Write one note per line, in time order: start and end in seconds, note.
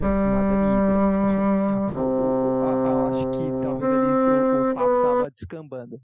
0.01 1.92 G3
1.93 3.80 C3
3.80 4.75 C4
4.77 5.24 B3